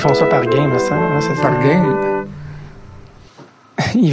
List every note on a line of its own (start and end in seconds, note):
0.00 0.45 G#3
0.00 0.47 B3
0.00 0.90 E4
0.00 0.45 E5
0.45 0.68 A3
0.45 0.69 C4
0.45 1.80 C5
0.68 0.91 G3
0.68 0.92 B3
0.90 1.14 F#3
0.90 1.36 A3
0.90 1.13 D4
1.14 1.34 E3
1.14 1.34 E4
1.34 1.79 D3
1.34 2.25 D4
1.34 1.78 F#4
1.81 2.26 G3
1.81 2.27 G4
1.81 2.28 B4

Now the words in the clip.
font ça par game, ça, hein, c'est ça? par game? Il